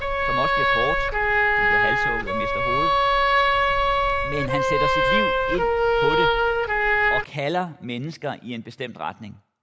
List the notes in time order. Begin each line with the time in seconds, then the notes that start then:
0.00 C#5
1.12 G#4
2.26 C#5
4.48 C5
5.58 A#4
6.67 G#4